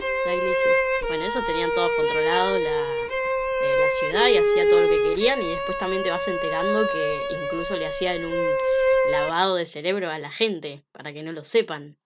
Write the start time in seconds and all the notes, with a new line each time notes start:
0.00 C5
1.02 A#4
3.09 C5
4.12 G#4
5.19 C#5
8.29 C5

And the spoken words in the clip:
Dai Li, sí. Bueno, esos tenían todos controlado la, eh, la ciudad y hacía todo lo que querían y después también te vas enterando que incluso le hacían un lavado de cerebro a la gente para que no lo sepan.